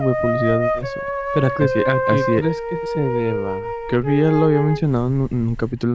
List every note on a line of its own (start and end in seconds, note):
0.00 0.80 D#5
0.81 1.59 C#5
1.59 2.39 C5
2.39 3.99 A#4
4.03 4.83 G#4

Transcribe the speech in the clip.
güey, publicidad de eso. Pero ¿a qué, Así- a qué así es. crees que se deba? Creo que ya lo había mencionado en un, capítulo